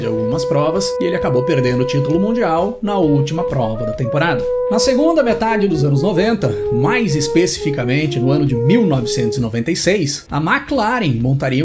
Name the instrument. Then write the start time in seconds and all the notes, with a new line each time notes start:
horn
0.00 B4
2.84 A#4
3.30 B4
3.55 C#5
3.75 D#5
4.01 C#5
4.23 B4
5.19 A#4
5.46 G#4
5.66 F#4
5.92 G#4
6.12 A4
6.38 G#4
7.06 A#4
7.57 G#4
7.78 F#4
8.03 F4
8.50 A#4
8.98 G#4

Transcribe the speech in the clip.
de algumas provas e ele acabou perdendo o título mundial na última prova da temporada. Na segunda metade dos anos 90, mais especificamente no ano de 1996, a McLaren montaria